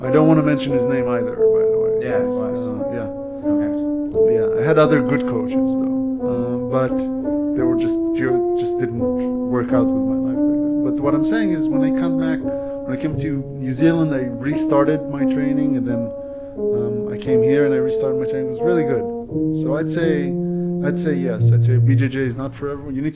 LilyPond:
\new Staff \with { instrumentName = "tuba" } { \time 4/4 \tempo 4 = 87 c'4 b4 a4 b4 | cis'4 d'4 a4 b4 | c'4 b4 c'8 d'8 e'4 | f'4 b4 c'4 d'4 |
dis'4 c'4 cis'4 cis4 | cis'4 dis'8 cis'8 c'4 cis'4 | gis4 a2 ais4 | dis4 f2 ais,4 | }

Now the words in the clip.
I don't want to mention his name either, by the way. Yeah, Uh, yeah. you don't have to. Yeah, I had other good coaches though, um, but they were just just didn't work out with my life back then. But what I'm saying is, when I come back, when I came to New Zealand, I restarted my training, and then um, I came here and I restarted my training. It was really good. So I'd say, I'd say yes. I'd say BJJ is not for everyone. You need